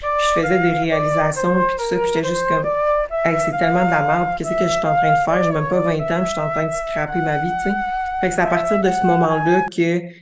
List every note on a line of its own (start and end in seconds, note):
0.02 0.42 D5
0.42 0.86 F5
0.90 1.34 D5
1.35 1.78 C5
1.78 2.22 A#4
2.22 2.63 C5
2.63 3.07 D5
3.10 3.51 E5
3.51 4.40 F5
4.43 4.83 E5
4.83 5.28 F5
5.29 5.51 D5
5.51 5.73 C#5
5.73 5.95 D5
5.98 7.06 E5
7.06 8.39 F#5
8.40 8.82 E5
8.82 9.26 F#5
9.28 9.68 G#5